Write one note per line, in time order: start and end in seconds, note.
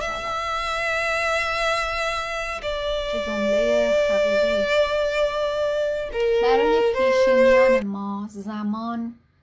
0.00 2.61 E5
2.62 6.09 D5
6.12 6.94 A#4
6.94 7.81 C5